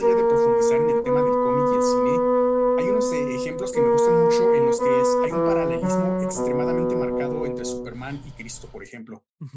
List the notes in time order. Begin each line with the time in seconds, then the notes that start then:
0.00 A#3
1.03 B3
3.74 A#3
4.77 B3
5.29 E3
5.80 F#3
6.33 B2